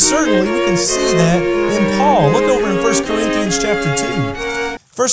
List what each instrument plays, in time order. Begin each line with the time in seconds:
0.00 cello D#4, viola D#4, violin F#4 A#4
0.23 violin G#4 C5
0.43 cello A#3, viola F4, violin A#4 C#5
0.86 cello A3, viola F#4, violin C5 D#5
1.30 cello A#3, viola F4, violin A#4 C#5
1.53 cello G#3
1.74 cello G3, viola D#4
2.15 cello G#3, violin G#4 C5
2.61 cello A#3, viola C#4, violin C#5
2.84 violin G4
3.03 cello C4, viola D#4, violin G#4 D#5
3.46 viola C#4, cello C#4, violin F5
4.34 cello A#3, violin A#4 F#5